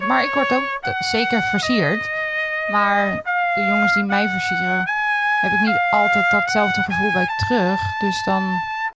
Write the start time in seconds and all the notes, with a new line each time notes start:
0.00 C#5
0.83 F#5
1.61 D#5
3.25 F5
4.08 F#5
4.86 G#5
5.66 F5
6.46 F#5
6.90 G#5
7.28 A5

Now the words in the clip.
Maar ik word ook zeker versierd. Maar de jongens die mij versieren, heb ik niet altijd datzelfde gevoel bij terug. Dus dan,